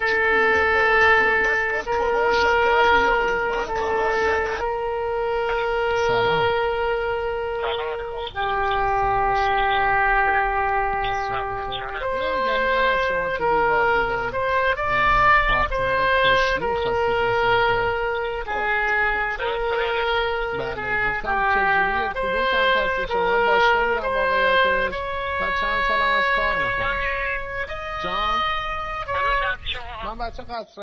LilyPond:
\new Staff \with { instrumentName = "oboe" } { \time 4/4 \tempo 4 = 65 a'2 ais'2 | a'4 ais'2.~ | ais'4 g'2.~ | g'4 c''4. ais'4 c''8 |
d''4 c''4 ais'2 | gis'4 ais'4. gis'8 g'4 | c''4 ais'4 c''4 cis''4~ | cis''2 dis''4. cis''8 | }